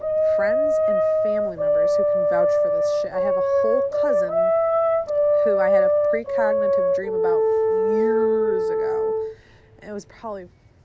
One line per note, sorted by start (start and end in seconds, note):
0.00 1.56 D#5
1.57 3.12 D5
3.12 3.90 C#5
3.91 4.29 D5
4.29 5.06 E5
5.07 6.24 D5
6.24 7.02 C#5
7.03 9.37 A4